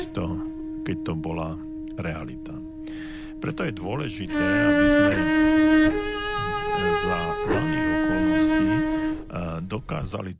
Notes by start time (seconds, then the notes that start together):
0.00 D#4
4.33 D4
5.14 D#4
5.90 G#4
7.54 D#4